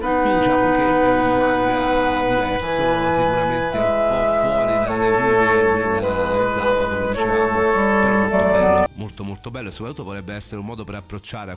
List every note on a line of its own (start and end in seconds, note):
0.00 2.57 B3
0.00 2.60 D#4
0.00 4.87 B4
0.00 2.60 F#5
2.60 3.73 E3
2.60 8.29 E4
2.60 3.72 G#5
3.72 4.87 G#3
3.72 4.86 E5
4.86 6.01 A3
4.86 6.02 A4
4.86 6.01 C#5
6.01 7.16 G#3
6.01 7.13 B4
6.01 7.16 B4
7.13 7.73 A3
7.13 8.86 A4
7.13 8.27 C#5
7.74 8.31 G3
8.29 8.86 F#3
8.29 8.57 A3
8.29 8.86 D5
8.60 8.86 B3